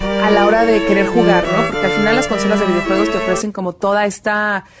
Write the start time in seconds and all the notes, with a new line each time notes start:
0.00 G3 G4 A#4 D5
0.30 F4
0.54 A3 E4 A4 C#5
0.87 G3
1.12 F3 F4 D5
1.42 E3 G4 C#5 E5
1.70 D3 A4 D5 F5
2.28 G3 A#4 E5
2.58 G4
2.83 A3 E4 C#5
3.14 A4
3.30 G4